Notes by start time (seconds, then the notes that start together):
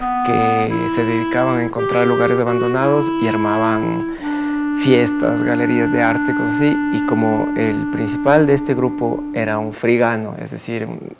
0.00 B3
0.68 E4
1.75 G4
2.43 F#4
2.78 E4
4.18 D4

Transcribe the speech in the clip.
que se dedicaban a encontrar lugares abandonados y armaban fiestas, galerías de arte, cosas así, y como el principal de este grupo era un frigano, es decir,